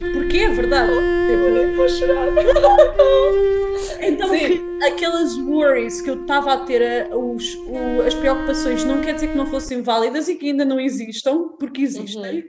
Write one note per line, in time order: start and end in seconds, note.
0.01 2.91 F4
2.94 3.87 G4
3.87 7.72 F4
7.72 9.66 D#4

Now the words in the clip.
Porque é verdade. Tipo, Vou chorar. então, que- aquelas worries que eu estava a ter, a- os, o- as preocupações, não quer dizer que não fossem válidas e que ainda não existam, porque existem.